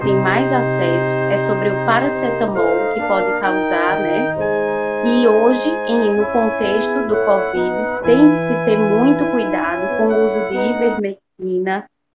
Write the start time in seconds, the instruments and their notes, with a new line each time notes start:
0.00 tuba C3, trombone D#4, horn G4, trumpet C5
2.07 tuba C4
2.28 tuba A#3
2.52 tuba A3, horn C5, trumpet F5
2.98 tuba A#3, trombone D4, horn A#4
3.42 trombone D#4, tuba D#4, trumpet G5
3.88 tuba D#3
4.34 tuba G#3, horn C5, trumpet G#5
6.16 tuba C#4, trombone E4, horn C#5
6.62 tuba B3, horn G#4
7.08 tuba A3, horn C#5, trumpet F#5
7.54 tuba B3, trombone D#4, horn B4
8.03 tuba E3, trombone E4, trumpet G#5
9.18 tuba E4
9.39 tuba D#4
9.62 tuba C#4, horn C#5
9.89 tuba B3
10.09 tuba A3, trumpet F#5
10.52 tuba B3, trombone D#4, horn B4
10.75 horn A4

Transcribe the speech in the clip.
tem mais acesso, é sobre o paracetamol, que pode causar, né? E hoje, em, no contexto do COVID, tem que se ter muito cuidado com o uso de ivermectina,